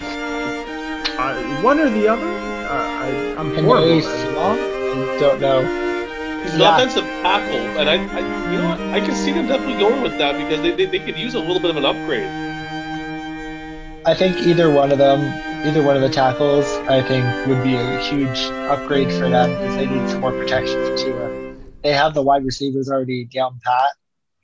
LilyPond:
<<
  \new Staff \with { instrumentName = "violin" } { \time 4/4 \tempo 4 = 89 f''4 g''2 f''4~ | f''4 dis''2. | f''4 g''2. | f''4 dis''8 f''2~ f''8 |
g''1~ | g''4 gis''4 g''2 | d''4 g''4 f''4 e''4 | d''2 c''2 | }
  \new Staff \with { instrumentName = "violin" } { \time 4/4 ais'2 c''2 | ais'8 gis'8 g'4 ais'4 c''4 | ais'2 c''2 | f'4 ais'4 c''4 ais'4~ |
ais'1~ | ais'1~ | ais'8 gis'8 g'2. | a'4 g'8 f'8 e'2 | }
  \new Staff \with { instrumentName = "viola" } { \time 4/4 d'4 dis'2. | d'4 dis'4 g'2 | f'4 dis'2. | d'4 dis'2 d'4 |
dis'1~ | dis'4 f'4 dis'2 | d'2. c'4~ | c'4 b4 g2 | }
  \new Staff \with { instrumentName = "cello" } { \time 4/4 ais4 dis'8 d'8 c'8 ais8 gis4 | ais4 dis4 dis'8 d'8 c'4 | d'4 dis'8 d'8 c'8 ais8 gis8 g8 | gis8 f8 g4 gis4 ais4 |
dis1~ | dis4 d'4 dis'4 dis4 | ais4 b2 c'4 | f4 g4 c2 | }
>>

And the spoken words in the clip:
I, one or the other. Uh, I, I'm horrible. Panay Sewell? I don't know. He's an Yeah. offensive tackle, and I, I, you know what? I could see them definitely going with that because they, they, they could use a little bit of an upgrade. I think either one of them, either one of the tackles, I think would be a huge upgrade for them because they need some more protection for Tua. They have the wide receivers already down pat.